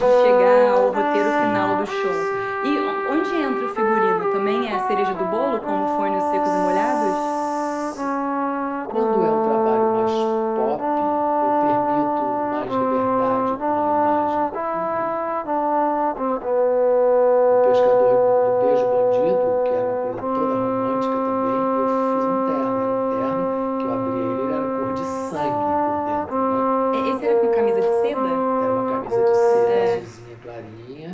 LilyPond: \new Staff \with { instrumentName = "trombone" } { \time 4/4 \tempo 4 = 64 b4 d'4 g'2 | a'8 g'8 fis'8 e'8 d'2~ | d'8 cis'4 a2 d'8~ | d'4. c'4 d'4 e'8~ |
e'8 d'8. c'16 b2~ b8~ | b4. c'2~ c'8~ | c'2. d'4 | c'4 ais4 c'4 ais4 | }